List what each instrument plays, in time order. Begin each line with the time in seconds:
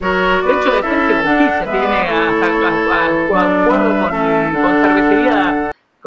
0.00 bassoon F#3, clarinet F#4, oboe A#4, flute C#5
0.40 bassoon B3, oboe B4, flute D5
0.81 bassoon C#4, clarinet E4, oboe A4, flute E5
1.24 clarinet D4, bassoon D4, flute F#5
1.64 bassoon G#3, clarinet B3, oboe B4, flute E5
1.82 flute D5
2.03 bassoon A3, oboe A4, flute C#5
2.10 clarinet E4
2.91 bassoon E3
3.29 bassoon F#3, clarinet D4, flute D5
3.69 bassoon G3, oboe B4, flute E5
4.09 bassoon A3, clarinet C#4, oboe A4
4.52 bassoon D3, clarinet D4, flute F#5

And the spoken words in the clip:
De hecho, Defensa y Justicia tiene hasta acuerdo con, con cervecería